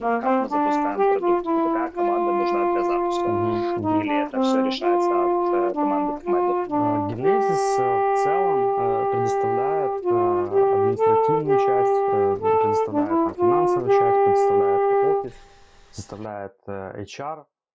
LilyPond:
\new Staff \with { instrumentName = "saxophone" } { \time 4/4 \tempo 4 = 126 ais8 c'8 d'4 g'8 f'8 e'4 | f'1 | dis'8 d'8 c'4 f'2 | d'4 f'4 d'4 g'4~ |
g'1~ | g'4 f'4 g'4 a'4 | g'2 a'4 d'8 e'8 | f'4 g'2. | }